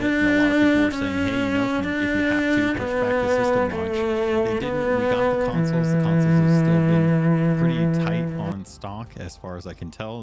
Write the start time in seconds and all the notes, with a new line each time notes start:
0.00 D4
0.91 C#4
1.83 D4
2.77 B3
3.71 A3
4.62 B3
5.53 E3